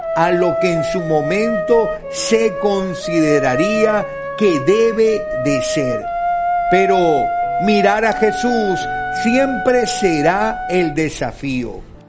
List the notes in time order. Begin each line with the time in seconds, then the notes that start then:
0.00 E5
0.98 D#5
2.01 C#5
3.00 D#5
4.00 C#5
5.03 D#5
6.00 F5
7.98 F#5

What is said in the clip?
a lo que en su momento se consideraría que debe de ser. Pero mirar a Jesús siempre será el desafío.